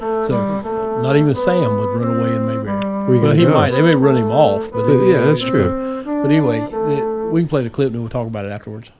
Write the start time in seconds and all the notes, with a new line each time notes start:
0.00 A3
0.29 G3
0.63 A3
1.33 B3
1.99 C4
2.65 G3
3.36 C4
3.69 B3
3.99 A3
4.71 B3
5.38 C4
6.04 D4
6.70 A3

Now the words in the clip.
So not even Sam would run away in Mayberry. Well, he go? might. They may run him off, but But yeah, that's true. but anyway, we can play the clip and we'll talk about it afterwards.